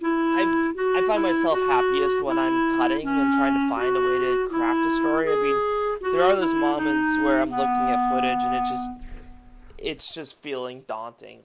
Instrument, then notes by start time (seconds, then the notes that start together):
clarinet
0.00 E4
0.74 F#4
1.12 E4
1.50 F#4
2.26 E4
3.01 C#4
3.76 F#4
4.49 E4
5.23 G#4
6.01 F#4
6.37 E4
6.75 D#4
7.48 B3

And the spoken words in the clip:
I I find myself happiest when I'm cutting and trying to find a way to craft a story. I mean, there are those moments where I'm looking at footage and it just it's just feeling daunting.